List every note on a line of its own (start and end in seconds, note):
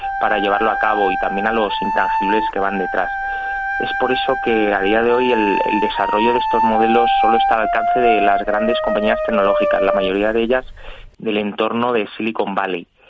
0.00 1.67 G5
1.67 2.51 A5
2.54 5.07 G5
5.07 5.91 A5
5.93 6.35 A#5
6.35 6.73 A5
6.73 7.58 G5
7.59 8.44 F5
8.44 9.28 D#5
9.28 10.13 D5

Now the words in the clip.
para llevarlo a cabo y también a los intangibles que van detrás. Es por eso que a día de hoy el, desarrollo de estos modelos solo está al alcance de las grandes compañías tecnológicas, la mayoría de ellas del entorno de Silicon Valley.